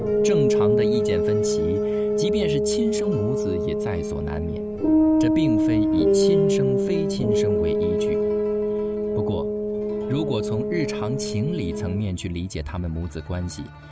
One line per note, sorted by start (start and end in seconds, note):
0.00 4.80 G#3
4.83 5.98 D#4
5.98 7.18 G3
7.22 12.01 G#3